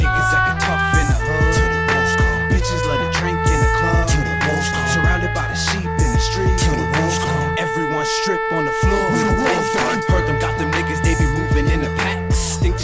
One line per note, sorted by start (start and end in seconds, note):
0.02 0.55 F#4
0.55 1.13 G4
1.19 2.60 A4
2.60 3.18 B4
3.21 4.06 A4
4.06 5.81 G#4
5.83 12.82 A4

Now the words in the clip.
Niggas acting tough in the hood. Till the wolves come. Bitches let a drink in the club. To the wolves come. Surrounded by the sheep in the street. To the wolves come. Everyone strip on the floor. Till the wolves done. Heard them got them niggas, they be moving in the packs. Think the